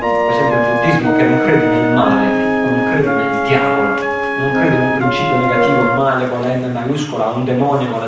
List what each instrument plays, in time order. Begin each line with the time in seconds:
0.00 tuba A#3, trombone F4, horn D5, trumpet A#5
0.50 trumpet G#5
1.00 tuba D#4, trombone D#4, horn A#4, trumpet F#5
2.02 tuba C4, horn G#4, trumpet G#5
3.00 trombone C#4, tuba C#4, trumpet F5
4.01 trumpet G#5
4.51 tuba C4, trombone D#4
5.00 tuba C#4, trombone F4, trumpet F5
5.50 tuba A#3, horn C#5